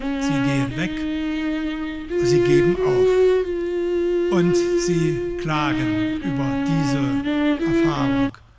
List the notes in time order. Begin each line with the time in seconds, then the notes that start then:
0.00 C#4
0.70 D#4
2.09 F4
2.76 F#4
3.43 F4
5.50 D#4
6.21 C#4
7.24 D4
7.59 E4
7.96 C#4